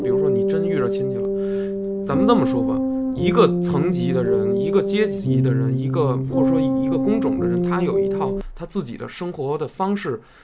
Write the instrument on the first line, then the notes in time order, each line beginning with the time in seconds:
tuba
0.00 G3
2.11 C4
3.18 F3
4.22 G3
5.23 C3
6.32 C4
7.37 F3
7.90 G3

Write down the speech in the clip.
比如说你真遇着亲戚了，咱们这么说吧。一个层级的人，一个阶级的人，一个或者说一个工种的人，他有一套他自己的生活的方式，